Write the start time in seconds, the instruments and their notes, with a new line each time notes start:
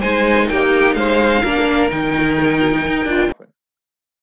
0.00 cello G#3, viola D#4, violin C5 G#5
0.48 cello A#3, violin G4 G5
0.94 cello G#3, violin C5 F5
1.42 cello A#3, viola D4, violin A#4
1.89 cello D#3, viola D#4, violin G5
2.87 cello D#4
3.04 cello D4, viola F4